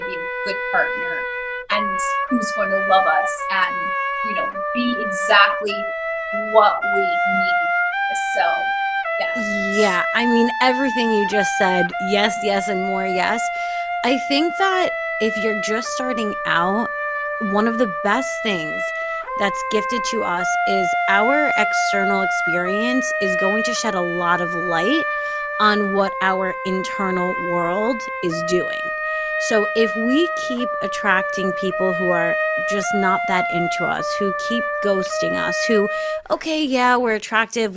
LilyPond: \new Staff \with { instrumentName = "trumpet" } { \time 4/4 \tempo 4 = 53 b'4. cis''8 d''4 cis''4 | d''4 e''4 f''4 g''4 | e''4 a''4 g''8 f''4.~ | f''4 e''4 d''2 |
e''4 c''4 f''2 | dis''4 d''2 c''4~ | c''4 dis''2 d''4 | dis''4 f''4 d''4 dis''4 | }